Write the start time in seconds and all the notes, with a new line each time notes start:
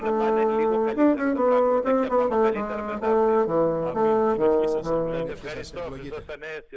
0.00 A3
0.96 D4
1.16 C#4
1.35 B3
1.84 C4
2.08 B3
2.29 A3
2.54 G#3
3.00 A3
3.46 E3
3.93 A3
4.37 D#3
4.82 E3